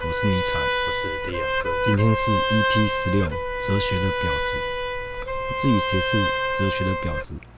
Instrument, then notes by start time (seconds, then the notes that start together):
oboe
0.00 B4
1.32 C5
1.64 B4
1.97 C5
3.30 B4
5.26 C5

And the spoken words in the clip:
我是尼采，我是迪亚哥。今天是 EP 十六，哲学的婊子。至于谁是哲学的婊子，